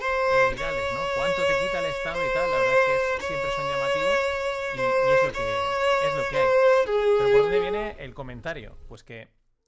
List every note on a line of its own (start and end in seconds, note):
0.00 0.53 C5
0.57 2.14 C#5
2.14 3.19 C5
3.20 4.77 C#5
4.77 5.29 C5
5.34 6.33 C#5
6.33 6.86 C5
6.86 7.91 G#4